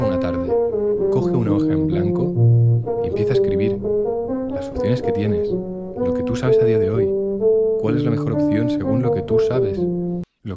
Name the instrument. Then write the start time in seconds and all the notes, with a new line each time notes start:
tuba
0.00 C4
0.48 A#3
0.71 G#3
0.99 G3
1.20 F3
1.46 D#3
1.90 F3
2.35 A#2
2.86 A#3
3.12 G#3
3.30 G3
3.82 G#3
4.05 A#3
4.28 C4
4.50 C#4
4.76 B3
5.03 A#3
5.24 G#3
5.49 F#3
5.95 B3
6.45 A3
6.94 G3
7.39 A3
7.85 D3
8.33 D4
8.84 C4
9.03 A#3
9.28 A3
9.53 G3
9.76 F3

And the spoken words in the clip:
una tarde, coge una hoja en blanco y empieza a escribir las opciones que tienes, lo que tú sabes a día de hoy, cuál es la mejor opción según lo que tú sabes. Lo